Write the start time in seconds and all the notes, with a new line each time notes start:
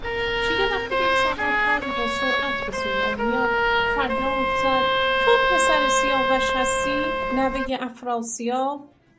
0.03 A#4
0.90 C5
1.37 G#4
1.80 C#5
2.71 C5
3.18 A#4
4.08 C5